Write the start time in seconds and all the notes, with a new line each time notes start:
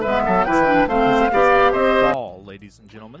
0.00 G#3 B4 E5
0.07 B3
0.25 F#3 A4
0.44 E3 E4 B4 G5
0.66 D4
0.86 A3 C4 C5 F5
1.31 B3 G4 D5
1.72 C4 C5 D#5